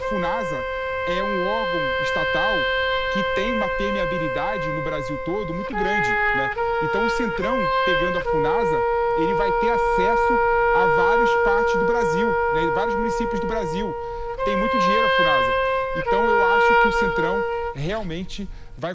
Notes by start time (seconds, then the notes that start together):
0.00 C5
5.72 G#4
6.56 A#4
7.40 C5
8.24 A#4
14.37 C5
16.05 A#4